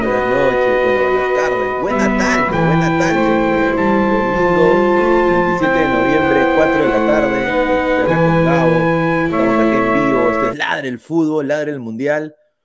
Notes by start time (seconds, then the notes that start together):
0.00 B3 F#4 B4 D#5
1.87 G3 B3 E5
2.20 F#3
2.52 E3 E4 G5
3.09 A3 C5
3.75 G3 A5
4.35 F3 F4
4.66 G3
4.99 A3
5.28 F3
5.58 C4 E4 G5
6.22 B3
6.82 A3 F#5
7.41 B3 D#4 B4
8.06 E3 E4 G#5
9.29 A3 C#5 E5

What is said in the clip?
Buenas noches, bueno, buenas tardes, buena tarde, buena tarde. Eh, domingo 27 de noviembre, 4 de la tarde. Estoy acá con Gabo, estamos aquí en vivo. Esto es Ladre el Fútbol, Ladre el Mundial.